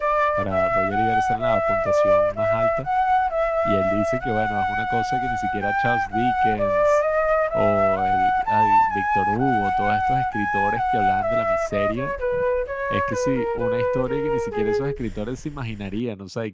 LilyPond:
\new Staff \with { instrumentName = "flute" } { \time 4/4 \tempo 4 = 128 d''4 e''4 fis''4 e''4 | d''4 e''4 fis''4 e''4~ | e''4 fis''2. | g''4 fis''4 d''4 dis''4 |
e''4 fis''4 a''4 gis''4 | fis''2 gis''4 fis''4 | e''4 dis''8 cis''8 b'4 cis''4 | b'8 ais'8 b'4 ais'4 gis'4 | }